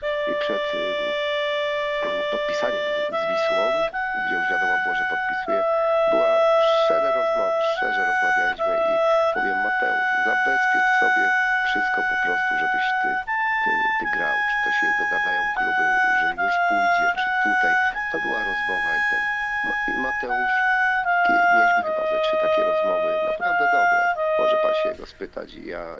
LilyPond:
\new Staff \with { instrumentName = "clarinet" } { \time 4/4 \tempo 4 = 77 d''1 | e''4 fis''2 e''4~ | e''2 fis''4 e''4 | fis''1~ |
fis''4 a''4 gis''2 | fis''4 f''4 fis''4 gis''4~ | gis''2 fis''4 f''4 | dis''2 f''4 dis''4 | }